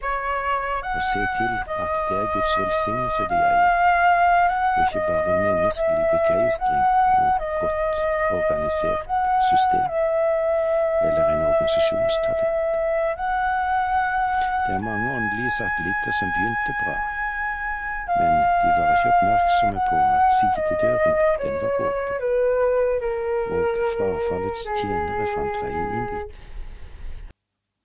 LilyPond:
\new Staff \with { instrumentName = "flute" } { \time 4/4 \tempo 4 = 73 cis''4 fis''4 dis''2 | f''4. fis''8 dis''4 e''4 | fis''4 dis''2 fis''4 | e''1 |
fis''2 gis''2~ | gis''2 f''2 | fis''4 dis''4 cis''4 b'4 | ais'2 gis'2 | }